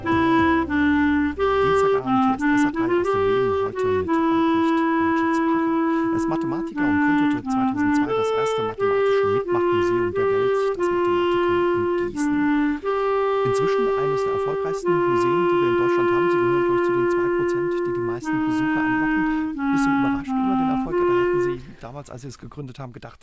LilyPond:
\new Staff \with { instrumentName = "clarinet" } { \time 4/4 \tempo 4 = 89 e'4 d'4 g'4 c'8 d'8 | e'16 f'16 g'4 fis'8 e'2~ | e'2 d'4 c'8 d'8 | a'4 g'4 f'4 g'4 |
f'2 d'4 g'4~ | g'2 f'2~ | f'2. dis'4~ | dis'4 cis'4 c'4 f'4 | }